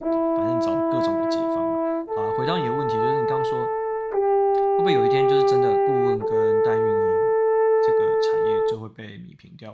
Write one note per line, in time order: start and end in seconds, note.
0.00 2.07 E4
2.07 4.12 A4
4.12 6.19 G4
6.20 8.78 A4